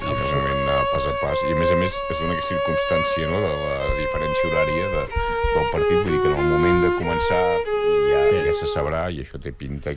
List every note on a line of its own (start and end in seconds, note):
0.00 1.27 C#5
1.27 1.91 C5
1.91 3.79 C#5
3.79 5.07 C5
5.10 5.74 A#4
5.74 6.06 G#4
6.08 6.37 F#4
6.37 7.01 F4
7.02 7.65 A#4
7.65 8.92 G#4